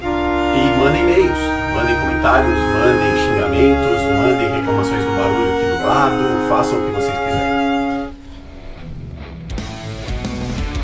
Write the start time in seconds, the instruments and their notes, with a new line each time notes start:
0.00 bassoon D4, clarinet F4, violin A#4 F5
1.16 clarinet D#4, bassoon D#4, violin G5
2.31 bassoon C4, violin G#4 G#5
3.44 bassoon C#4, clarinet C#4, violin F5
4.63 bassoon A#3, violin A#4 F#5
5.77 bassoon C4, clarinet D#4, violin G#4
6.92 clarinet C#4, bassoon C#4, violin F5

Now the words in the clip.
E mandem e-mails, mandem comentários, mandem xingamentos, mandem reclamações do barulho aqui do lado, façam o que vocês quiserem.